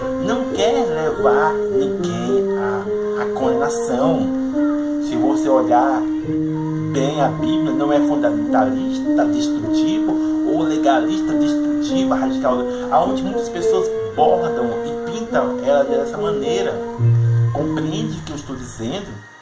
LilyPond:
\new Staff \with { instrumentName = "tuba" } { \time 4/4 \tempo 4 = 106 c'4 ais4 gis4 g8 f8 | g4 gis4 ais4 c'4 | d'4 dis'2 dis4~ | dis4 dis'4 d'4 c'4 |
d'4 dis'2. | d'4 c'4 b4 c'8 ais8 | a4 ais2 b4 | ais8 gis8 ais4 ais,4 dis4 | }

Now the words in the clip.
não quer levar ninguém à, à condenação. Se você olhar bem a Bíblia não é fundamentalista, destrutivo ou legalista, destrutiva, radical, aonde muitas pessoas bordam e pintam ela dessa maneira. Compreende o que eu estou dizendo?